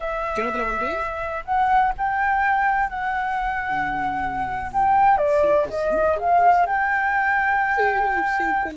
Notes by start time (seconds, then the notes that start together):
0.00 E5
1.45 F#5
1.97 G5
2.89 F#5
4.72 G5
5.17 D5
5.69 D#5
6.18 F5
6.65 G5